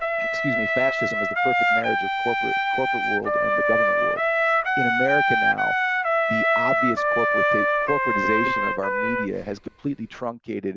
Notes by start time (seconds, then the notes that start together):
0.00 E5
1.35 F5
1.83 G5
3.24 D5
4.16 E5
4.64 F#5
5.08 G5
5.57 F#5
6.04 E5
6.96 D5
7.87 C5
8.82 B4